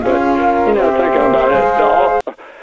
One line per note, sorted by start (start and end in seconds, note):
0.00 0.75 C#4
0.00 0.74 F4
0.00 0.37 G#4
0.00 0.75 F5
0.38 0.74 A#4
0.74 1.11 C4
0.74 1.47 G4
0.74 2.21 C5
0.74 1.49 E5
1.11 1.48 A#3
1.47 2.21 G#3
1.47 2.21 G#4
1.47 2.21 F5